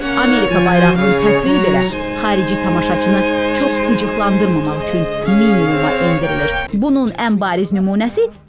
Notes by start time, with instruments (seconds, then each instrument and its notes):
0.00 cello A#3, viola C#4, violin C#5 F#5
0.24 viola D#4
0.48 cello F3, viola F4, violin G#5
0.73 viola F#4, violin C5
0.95 cello C#3, viola G#4, violin C#5 F5
1.18 violin C#5
1.45 cello F#3, viola F#4, violin A#5
1.89 cello G#3, viola D#4, violin C5 G#5
4.75 viola G#4, violin D#5
5.24 cello C#4, violin C#5 F5
5.70 cello C4
6.17 cello A#3, viola A#4, violin G5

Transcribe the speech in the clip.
Amerika bayrağının təsviri belə xarici tamaşaçını çox qıcıqlandırmamaq üçün minimuma endirilir. Bunun ən bariz nümunəsi